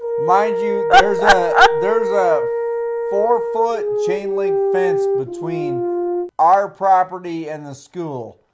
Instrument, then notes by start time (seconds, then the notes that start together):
horn
0.00 A#4
3.70 G#4
4.19 G4
5.26 F4